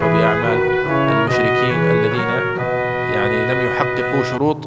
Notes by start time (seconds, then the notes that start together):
0.00 E3 E4 G#4 B4
0.43 D#3 F#4 B4
0.86 C#3 E4 C#5
1.07 A#4
1.27 B2 F#4 B4 D#5
1.69 E3 G#4 C#5
2.16 F#3 F#4 A#4
2.57 B2 B4 D#5
3.95 B3